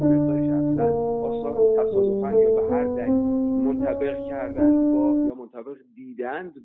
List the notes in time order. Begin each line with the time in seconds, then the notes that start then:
0.00 D4
0.78 A#3
1.54 A3
1.92 G3
2.30 A3
2.68 B3
3.05 C4
3.79 C#4
4.57 D4